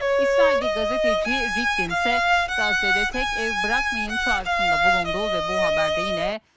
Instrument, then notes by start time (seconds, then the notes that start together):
violin
0.00 C#5
0.61 D#5
1.24 G#5
1.89 F5
2.48 F#5
3.13 G#5
4.09 F#5
4.45 F5
5.04 D#5